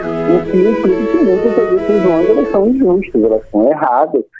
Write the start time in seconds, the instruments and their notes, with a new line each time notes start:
0.00 tuba E3, viola B3 G#4, flute E5
0.43 tuba G#3, viola E4 B4, flute B4
0.87 tuba A3, viola A4, flute C#5
1.32 tuba G#3, viola F#4, flute D#5
1.52 tuba F#3
1.75 tuba G#3, viola E4 B4, flute E5
1.96 tuba E3
2.18 tuba A3, flute C#5
2.43 viola A4